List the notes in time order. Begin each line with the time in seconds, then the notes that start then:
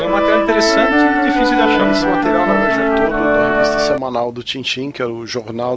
0.00 G#3 E4 B4 D5
0.46 A3 A4 E5
0.66 C#4
0.89 D4 F#5
1.14 C#4
1.35 B3 B4
1.55 A3
1.77 G3 E5
1.98 E3 G4 F#5
2.13 G5
2.22 A3 A4 E5
2.44 G3
2.66 A3 C#4
2.90 G4
3.06 D3 A3 F#4 D5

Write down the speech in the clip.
É um material interessante e difícil de achar. É, esse material laranja é todo da revista semanal do Tintim, que era o Jornal